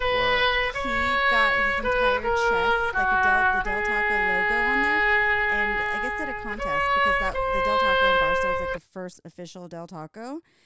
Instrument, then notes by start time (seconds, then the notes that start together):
oboe
0.00 B4
0.74 C#5
1.83 B4
2.23 A#4
2.93 F#4
3.64 G#4
6.58 C#5
7.33 C5